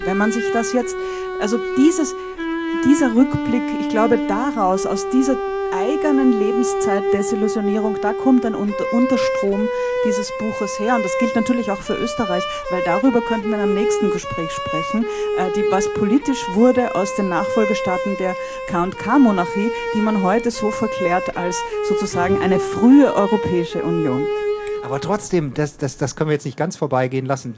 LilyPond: \new Staff \with { instrumentName = "violin" } { \time 4/4 \tempo 4 = 76 g'4 fis'2 e'4 | d'2 g'2~ | g'2. c''4 | b'4 c''2 d''4 |
c''8 ais'8 gis'4 cis''4 gis'4~ | gis'8 ais'8 c''2. | ais'2 c''4 ais'8 gis'8 | g'4 ais'4 gis'2 | }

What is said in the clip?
Wenn man sich das jetzt, also dieses, dieser Rückblick, ich glaube, daraus, aus dieser eigenen Lebenszeit Desillusionierung, da kommt ein Unterstrom dieses Buches her. Und das gilt natürlich auch für Österreich, weil darüber könnten wir in einem nächsten Gespräch sprechen, äh, die, was politisch wurde aus den Nachfolgestaaten der K&K-Monarchie, die man heute so verklärt als sozusagen eine frühe Europäische Union. Aber trotzdem, das, das, das können wir jetzt nicht ganz vorbeigehen lassen.